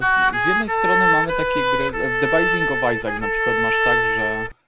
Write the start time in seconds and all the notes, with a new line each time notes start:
0.00 F#4
0.31 G#4
0.67 A4
1.28 B4
1.92 A4
3.06 G#4
3.20 A4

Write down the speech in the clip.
z jednej strony mamy takie gry, w The Binding of Isaac na przykład masz tak, że,